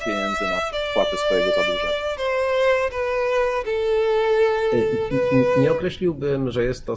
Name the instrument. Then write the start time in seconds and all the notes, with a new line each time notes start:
violin
0.00 E5
0.72 D5
2.17 C5
2.91 B4
3.65 A4
5.10 B4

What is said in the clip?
pieniędzy na spłatę swojego zadłużenia. Y, nie określiłbym, że jest to